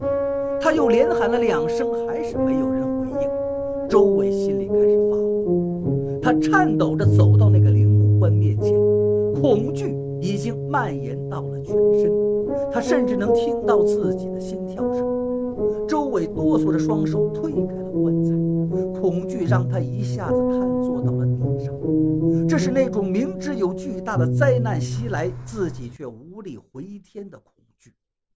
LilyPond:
\new Staff \with { instrumentName = "tuba" } { \time 4/4 \tempo 4 = 77 cis'4 ais2 c'4 | cis'4 g4 gis4 f8 cis8 | dis4 gis,2 gis4 | cis2. gis4 |
cis'8 b8 ais8 gis8 fis4 b4 | gis4 dis4 gis8 fis8 e4 | fis4 b,4 b4 b,8 cis8 | dis8 e8 fis2 b,4 | }